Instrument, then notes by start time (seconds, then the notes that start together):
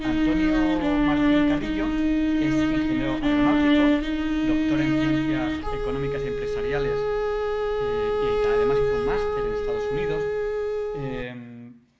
viola
0.00 D#4
0.81 D4
1.62 D#4
3.22 D4
4.01 D#4
5.62 G#4